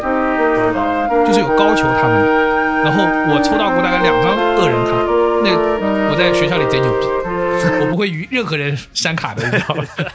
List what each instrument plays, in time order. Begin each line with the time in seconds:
0.00 bassoon C4, clarinet D#4, oboe G4, flute D#5
0.36 bassoon A#3
0.73 bassoon G#3, oboe C5, flute F5
1.07 bassoon A#3, clarinet D4, oboe A#4
1.43 bassoon D#3, clarinet D#4, flute G5
2.93 bassoon D#4
3.28 bassoon D4
3.60 bassoon C4, oboe C5
3.98 bassoon A#3
4.34 bassoon A3, clarinet F4, flute F5
4.71 flute D#5
5.06 bassoon A#3, oboe A#4, flute D5
5.47 bassoon A3
5.77 bassoon G3, clarinet D#4, flute D#5
6.13 bassoon F3, clarinet F4, flute D5
6.51 bassoon D#3, clarinet G4, flute C5
7.23 bassoon F3, clarinet F4, oboe A4
7.61 clarinet D#4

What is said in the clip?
不知道，就是有高俅他们的。然后我抽到过大概两张恶人卡，那我在学校里贼牛逼，我不会与任何人删卡的，你知道吗？